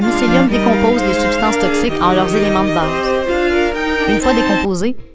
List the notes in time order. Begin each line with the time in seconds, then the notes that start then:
0.00 D4 F4 F5
0.06 G#3
0.26 F3
0.46 G3 D#4 A#4 D#5
0.72 F5
0.96 G#3 C5
1.42 A#3 D4 A#4
1.64 G#4
1.87 D#3 D#4 G4 D#5
2.80 C4 G4 C5
3.25 D4 F4 F5
3.50 A#4
3.73 D#4 G5
3.98 D4
4.09 D#4
4.20 C4 C5 A5